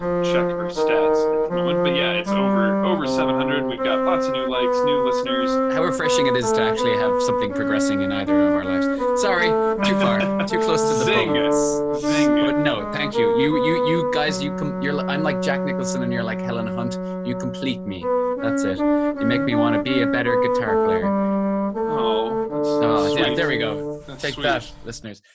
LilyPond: \new Staff \with { instrumentName = "bassoon" } { \time 4/4 \tempo 4 = 80 f4 dis4 f4 g4 | c4 c'4 b4 c'4 | b8 a8 b4 cis'4 d'8 cis'8 | b8 a8 g4 a4 d4 |
d'4 gis8 ais8 b4 fis4~ | fis1 | b8 cis'8 d'8 cis'8 d'8 cis'8 b8 a8 | g4 a4 d2 | }